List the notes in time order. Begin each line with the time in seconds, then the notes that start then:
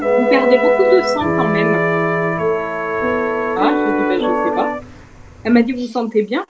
0.00 G#3 B3 B4 E5
1.19 E3 E4 G#4 D5
2.37 A3 A4 C#5
3.01 B3
3.57 D4 F#4 B4
4.18 B3 D4 C#5
4.53 D5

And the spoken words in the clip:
vous perdez beaucoup de sang quand même. Ah, j'ai dit ben je sais pas. Elle m'a dit vous, vous sentez bien?